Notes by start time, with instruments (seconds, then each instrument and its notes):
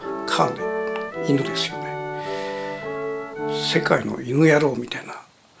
0.00 tuba G3, trombone C#4, horn E4, trumpet A4
0.28 trombone B3
0.54 tuba F#3, trombone A3, horn A4, trumpet D5
1.11 tuba E3, trombone B3, horn G4, trumpet E5
1.42 trombone C#4
1.66 tuba D3, trombone D4, horn F#4, trumpet F#5
2.24 tuba G3, horn B4, trumpet E5
2.81 tuba A3, trombone C#4, horn A4
3.35 tuba D3, trombone A3, trumpet F#5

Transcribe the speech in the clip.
カーネ。犬ですよね。世界の犬野郎みたいな